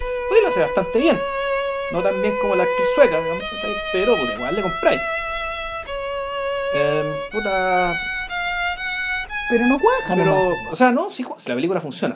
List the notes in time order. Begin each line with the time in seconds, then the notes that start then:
0.00 B4
0.98 C#5
1.94 B4
3.40 D#5
4.38 E5
5.86 C#5
7.30 F#5
8.29 F5
8.76 F#5
9.29 G#5
9.78 A5